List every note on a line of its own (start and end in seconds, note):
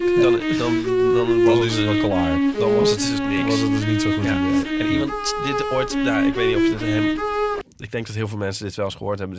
0.00 0.40 F4
0.40 0.61 D#4
0.64 0.84 E4
0.84 1.25 F#4
1.25 1.67 F4
1.71 2.10 D#4
2.10 2.52 C#4
2.54 2.96 G#3
2.97 3.80 C#4
3.80 4.20 D#4
4.20 4.63 C#4
4.64 5.07 D#4
5.07 5.90 G#4
5.90 6.32 C#4
6.34 6.54 F#4
6.54 6.75 E4
6.80 7.17 D#4
7.17 7.59 G#4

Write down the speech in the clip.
Dan, dan, dan, was dan is het dus- klaar. Dan was het dus niks. Was het dus niet zo'n goed Ja. idee. En iemand dit ooit, ja, ik weet niet of dit hem, ik denk dat heel veel mensen dit wel eens gehoord hebben.